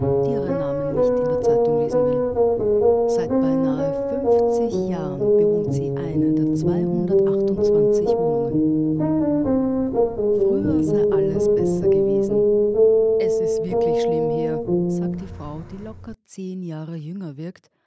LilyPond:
\new Staff \with { instrumentName = "tuba" } { \time 4/4 \tempo 4 = 127 cis4 cis'4 b4 ais4 | b4 ais8 gis8 ais4 c'4 | cis'4 ais4 fis4 gis4 | cis4 dis4 f4 g4 |
gis4 ais4 dis4 dis'8 d'8 | c'4 ais8 gis8 g8 dis8 gis8 g8 | gis8 f8 g4 gis4 a4~ | a4 ais2 f4 | }